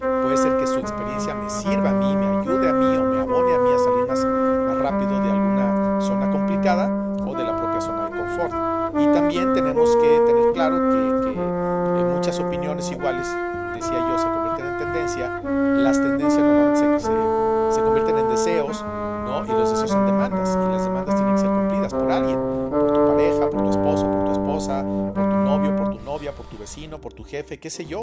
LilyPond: \new Staff \with { instrumentName = "bassoon" } { \time 4/4 \tempo 4 = 74 c'4 gis4 g4 c'4 | b4 c'4 g2~ | g4 e'4 f'8 e'8 d'8 c'8 | ais4 c'4 f2 |
f'4 e'4 f'4 cis'4 | d'4 a2 gis4 | a8 g8 fis4 g4 c4 | d4 g,2 g4 | }